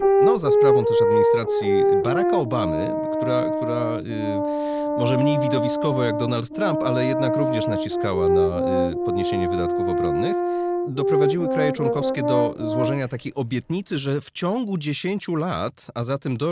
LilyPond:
\new Staff \with { instrumentName = "horn" } { \time 4/4 \tempo 4 = 148 g'4 gis'4 ais'4. gis'8 | g'4 f'4 dis'2~ | dis'2 d'2~ | d'1 |
dis'2.~ dis'8 f'8 | g'4 c'4 f'2~ | f'2. g'4 | c'4 ais8 c'8 d'4 dis'4 | }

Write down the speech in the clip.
no, za sprawą też administracji Baracka Obamy, która, która y, może mniej widowiskowo jak Donald Trump, ale jednak również naciskała na y, podniesienie wydatków obronnych, doprowadziły kraje członkowskie do złożenia takiej obietnicy, że w ciągu 10 lat, a zatem do